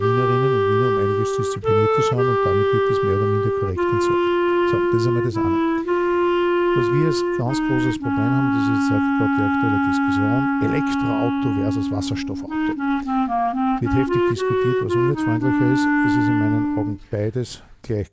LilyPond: \new Staff \with { instrumentName = "clarinet" } { \time 4/4 \tempo 4 = 113 g'2. a'4 | g'2. f'4~ | f'2 e'4 f'4~ | f'2 dis'4 cis'4~ |
cis'1~ | cis'2.~ cis'8 dis'8 | cis'8 c'8 ais8 c'8 cis'8 f'8 fis'4 | f'8 dis'8 d'2. | }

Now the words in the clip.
Wienerinnen und Wiener um einiges disziplinierter sind und damit wird es mehr oder minder korrekt entsorgt. So, das ist einmal das eine. Was wir als ganz großes Problem haben, das ist jetzt gerade die aktuelle Diskussion, Elektroauto versus Wasserstoffauto wird heftig diskutiert, was umweltfreundlicher ist. Es ist in meinen Augen beides gleich